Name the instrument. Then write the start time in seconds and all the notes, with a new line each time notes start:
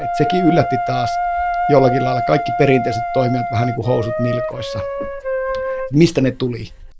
flute
0.00 F5
3.82 D#5
4.53 C#5
5.23 C5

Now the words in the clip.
Et sekin yllätti taas jollakin lailla kaikki perinteiset toimijat vähän niin kuin housut nilkoissa. Mistä ne tuli?